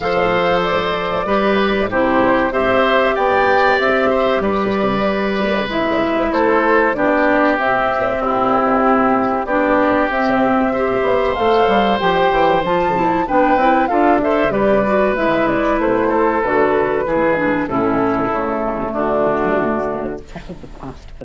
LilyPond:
<<
  \new Staff \with { instrumentName = "flute" } { \time 4/4 \tempo 4 = 95 f''4 d''2 c''4 | e''4 g''4 e''4 d''4~ | d''4 e''4 c''4 d''4 | e''4 g'2 d''4 |
e''2 f''4 g''4 | a''4 g''4 f''8 e''8 d''4 | e''8 d''8 c''4 b'2 | a'2 fis'2 | }
  \new Staff \with { instrumentName = "oboe" } { \time 4/4 c''2 b'4 g'4 | c''4 d''4. c''8 b'4~ | b'2 a'4 g'4~ | g'4 e'2 g'4~ |
g'4 c''2.~ | c''4 b'4 a'8 c''8 b'4~ | b'4. a'4. gis'4 | e'2 d'2 | }
  \new Staff \with { instrumentName = "clarinet" } { \time 4/4 a'2 g'4 e'4 | g'1~ | g'4 e'2 d'4 | c'2. d'4 |
c'4 g'4 a'4 g'4 | f'8 e'8 d'8 e'8 f'8 a'8 g'8 fis'8 | e'2 fis'4 e'8 d'8 | cis'4 a2. | }
  \new Staff \with { instrumentName = "bassoon" } { \time 4/4 f2 g4 c4 | c'4 b4 c'4 g4~ | g4 gis4 a4 b4 | c'2. b4 |
c'4. b8 a8 g8 f8 e8 | f4 b8 c'8 d'4 g4 | gis4 a4 d4 e4 | a,4 cis4 d2 | }
>>